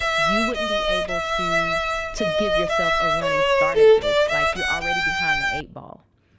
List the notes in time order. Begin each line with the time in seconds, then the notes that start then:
0.00 E5
0.54 D#5
1.07 E5
2.17 D#5
2.69 E5
3.21 C#5
3.74 A4
4.02 D5
4.28 E5
4.55 F#5
4.80 G5